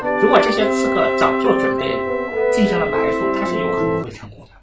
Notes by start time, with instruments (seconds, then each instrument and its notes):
0.00 tuba B3, trombone D4, horn G4, trumpet D5
0.56 tuba C4, trombone C4, trumpet E5
1.46 trumpet D5
1.77 trumpet E5
2.06 tuba B3
2.31 tuba A3, trombone B3, horn B4
2.63 tuba G#3
2.89 tuba A3, trombone C4, horn E4
3.19 tuba G3
3.45 tuba F3, horn A4
3.77 tuba E3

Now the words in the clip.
如果这些刺客早做准备，进行了埋伏，他是有可能会成功的。